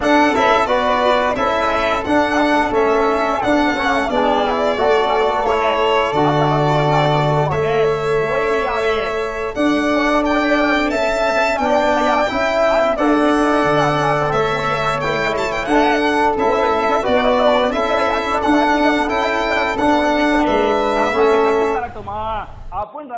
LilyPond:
<<
  \new Staff \with { instrumentName = "violin" } { \time 4/4 \tempo 4 = 88 fis''8 e''8 d''4 e''4 fis''4 | e''4 fis''4 d''2 | cis''4 d''2 e''4~ | e''2 fis''4 g''4 |
a''4 g''2 fis''4~ | fis''4 e''4 g''8 a''16 g''16 fis''4 | e''4 d''4 e''4 fis''4 | g''4 fis''4 e''2 | }
  \new Staff \with { instrumentName = "flute" } { \time 4/4 a'4 b'4 a'2~ | a'2 gis'4 a'4~ | a'2. cis''4~ | cis''2 d''2 |
e''4 d''4 e''4 d''4~ | d''4 cis''2 a'4~ | a'4 b'4 a'2~ | a'2 b'4 a'4 | }
  \new Staff \with { instrumentName = "trombone" } { \time 4/4 d'8 e'8 fis'4 e'4 d'4 | cis'4 d'8 cis'8 d'8 e'8 fis'4 | e'4 fis'2 a'4~ | a'1~ |
a'4 d'4 e'4 a'4~ | a'2 e'4 d'4 | e'4 fis'4 e'4 d'4 | e'4 d'2 cis'4 | }
  \new Staff \with { instrumentName = "tuba" } { \time 4/4 d'8 cis'8 b4 cis'4 d'4 | a4 d'8 cis'8 b4 a4~ | a4 d2 a4~ | a2 d'2 |
cis'4 b4 cis'4 d'4 | d4 a2 d'4 | cis'4 b4 cis'4 d'4 | cis'4 d'4 gis4 a4 | }
>>